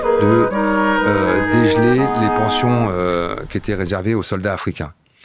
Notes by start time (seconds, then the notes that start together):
0.00 A#3 D#4 G#4 B4
0.27 G#3
0.49 G3 D#4 A#4 C#5
0.97 G#3 B4
1.24 G#4
1.46 D#3 A#4
1.74 G4
1.94 G#3 B3 D#4 G#4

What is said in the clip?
de euh, dégeler les pensions euh, qui étaient réservées aux soldats africains.